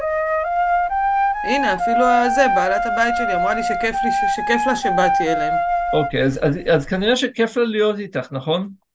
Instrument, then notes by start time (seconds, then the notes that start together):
flute
0.00 D#5
0.44 F5
0.89 G5
1.33 G#5
1.78 F5
2.23 G5
2.65 F5
3.92 G5
4.34 G#5
4.81 G5
5.25 F5